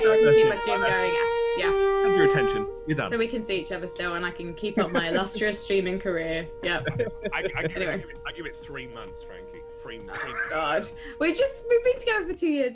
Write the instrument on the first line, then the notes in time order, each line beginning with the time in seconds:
violin
0.00 A4
0.54 A#4
1.61 G4
2.68 A#4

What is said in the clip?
So I can That's keep it. my stream going. Yeah, Had your attention. You're done. so we can see each other still, and I can keep up my illustrious streaming career. Yep. I, I, give it, Anyway. I, give it, I give it three months, Frankie. Three, three, months. God, we've just we've been together for two years.